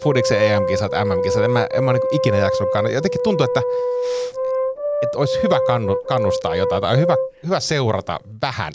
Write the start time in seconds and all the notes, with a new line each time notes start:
0.00 C5
0.86 B4
1.69 C5
2.96 B4
4.33 C5
4.76 D5
5.18 C5
5.81 B4
6.04 C5
6.43 B4
6.90 C5